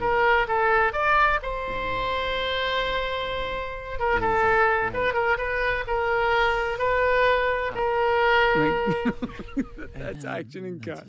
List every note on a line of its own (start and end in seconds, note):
0.00 0.47 A#4
0.47 0.92 A4
0.92 1.39 D5
1.42 3.99 C5
3.99 4.20 A#4
4.20 4.90 A4
4.93 5.13 B4
5.13 5.37 A#4
5.37 5.84 B4
5.87 6.78 A#4
6.78 7.72 B4
7.75 9.15 A#4